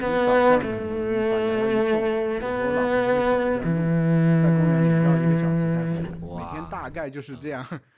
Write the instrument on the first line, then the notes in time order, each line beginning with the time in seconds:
cello
0.00 B3
0.62 A3
2.41 B3
3.64 E3